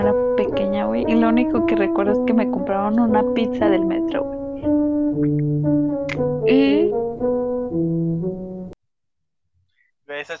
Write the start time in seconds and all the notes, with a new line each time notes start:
0.00 B3
0.51 C#4
1.04 D#4
1.55 E4
2.05 B3
2.56 C#4
3.08 B3
3.59 E4
4.11 C#4
4.62 D4
5.13 D3
5.63 D4
5.88 C#4
6.17 B3
6.41 A3
6.66 G#3
6.91 A#3
7.20 B3
7.70 E3
8.20 F#3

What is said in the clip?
era pequeña, güey, y lo único que recuerdo es que me compraron una pizza del metro, güey. Y esas